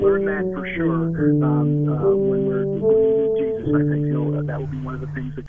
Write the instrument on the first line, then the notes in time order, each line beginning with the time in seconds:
tuba
0.00 G3
0.37 F#3
0.75 E3
1.17 D3
2.01 G3
2.80 A3
3.65 D3